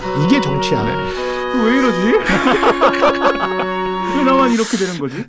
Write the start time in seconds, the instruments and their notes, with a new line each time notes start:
0.00 bassoon F#3, clarinet F#4, oboe B4, flute A#5
0.58 oboe A#4
1.13 bassoon B3, oboe D#5, flute G#5
2.26 bassoon C#4, clarinet F4, oboe C#5
3.40 bassoon F#3, clarinet F#4, flute A#5
3.98 clarinet F4